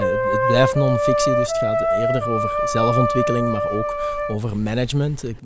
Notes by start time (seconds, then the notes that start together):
0.00 C5
0.74 D5
1.47 E5
2.20 D5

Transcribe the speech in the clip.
het, blijft non-fictie, dus het gaat eerder over zelfontwikkeling, maar ook over management.